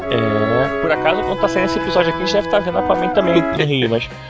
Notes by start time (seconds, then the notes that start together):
0.00 C#4 G#4 C#5 E5
0.46 A4
0.69 G#4
0.89 D#4 F#4 B4 F#5
1.34 E4 G#5
1.83 E3
2.70 B3 D#4 F#5
3.13 C#4 E4 G#4 E5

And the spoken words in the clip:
É. Por acaso, quando tá saindo esse episódio aqui, a gente deve estar vendo Aquaman também no Rio, mas.